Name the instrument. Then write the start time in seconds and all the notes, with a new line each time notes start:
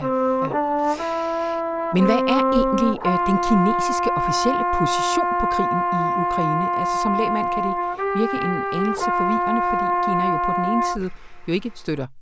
trombone
0.00 C4
0.52 D4
0.97 E4
1.97 C4
3.04 F4
7.98 G4
9.00 F4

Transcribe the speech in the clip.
Ja, ja. Men hvad er egentlig øh, den kinesiske officielle position på krigen i Ukraine? Altså som lægmand kan det virke en anelse forvirrende, fordi Kina jo på den ene side jo ikke støtter